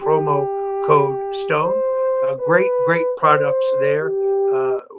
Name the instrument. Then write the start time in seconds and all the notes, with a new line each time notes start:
horn
0.00 G4
1.60 C5
2.38 B4
3.20 C5
3.99 G4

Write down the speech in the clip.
Promo code Stone. great great products there. Uh,